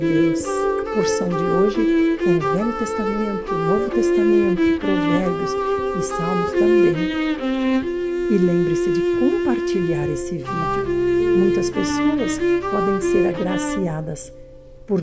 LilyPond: \new Staff \with { instrumentName = "viola" } { \time 4/4 \tempo 4 = 138 e'4 g'4 a'4 g'4 | e'4 f'8 g'8 a'2 | g'4 f'4. e'8 d'4 | g'2 gis'4 f'4 |
dis'4 c'4 f'2~ | f'1 | g'4 f'2 d'4 | dis'8 f'8 g'4 f'8. dis'16 d'4 | }